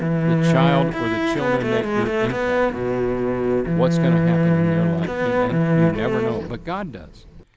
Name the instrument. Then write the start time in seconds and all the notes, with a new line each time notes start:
cello
0.00 E3
0.92 E4
1.37 B3
1.62 A3
1.84 G#3
2.06 A3
2.30 B3
2.73 B2
3.65 E3
5.07 B3
5.51 E3
5.94 A3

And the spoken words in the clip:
the child or the children that you're impacting, what's going to happen in their life. Amen. You never know, but God does.